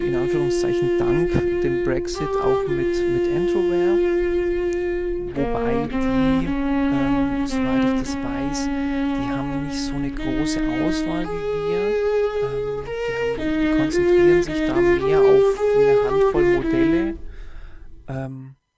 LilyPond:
\new Staff \with { instrumentName = "viola" } { \time 4/4 \tempo 4 = 112 f'1 | g'4 f'2.~ | f'2 ais4 c'4 | cis'2 c'4 cis'4~ |
cis'2. dis'4~ | dis'4 gis'2. | ais'4 dis'4 f'4 dis'8 f'8 | g'4 gis'4 g'8 f'8 e'4 | }